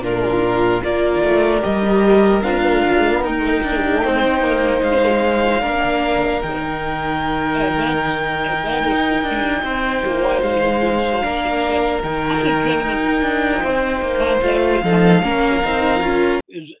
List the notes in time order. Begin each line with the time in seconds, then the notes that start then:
0.00 A#2 D4 F4 A#4
0.82 A#3 F4 A#4 D5
1.22 A3
1.61 G3 G4 D#5
2.42 D4 F4 F5
3.22 D#4 G5
3.62 D4
4.02 C4 C5
4.41 A#3
4.82 G#3 F5
5.61 A#3 D4 A#4
6.41 D#3 D#4 G5
8.83 D#4
9.22 D4
9.63 C4 C5
10.05 A#3
10.42 G#3 F5
11.21 A#3 D4 A#4
12.02 D#3 D#4 G5
12.81 D#4
13.21 D4
13.62 C4 C5
14.01 A#3
14.41 A3 F4 F5
14.83 F3 D#4 A4
15.22 A#3 C#4 A#4
15.63 C4 D#4
16.00 C#4 F4